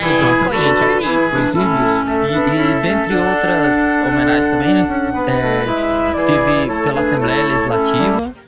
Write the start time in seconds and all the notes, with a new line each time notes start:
0.00 E3 E4 G#4 B4
0.49 D3 F#4 A4
1.01 E3 E4 G#4
1.30 D4
1.52 A2 C#4 E4 A4
2.05 A3 A4 E5
2.28 B3 D4
2.54 C#4 E4
2.80 A3 C#4
3.07 D4 F#5
4.10 D3
4.63 D4
4.87 C#4
5.13 B3 B4
5.41 A3
5.64 G#3 E4 E5
6.13 E3 G#4 D5
6.65 A3 A4 C#5
6.92 D4 G#4 B4
7.18 E4 A4 C#5
7.70 C#4 E4 A4
7.97 G3